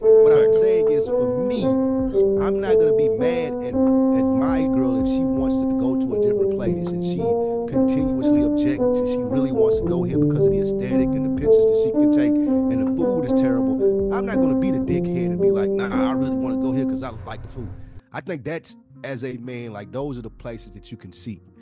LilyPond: \new Staff \with { instrumentName = "tuba" } { \time 4/4 \tempo 4 = 113 a2 b4 c'4 | g4 a4 b4 c'4~ | c'2.~ c'8 gis8 | g8 f4 ais4 c'4 d'8~ |
d'8 b4 c'8 a8 f8 d8 g8~ | g8 c'4 a4 d'4 c'8~ | c'8 b8 c'4 g4 c'4 | f4 g4 c'2 | }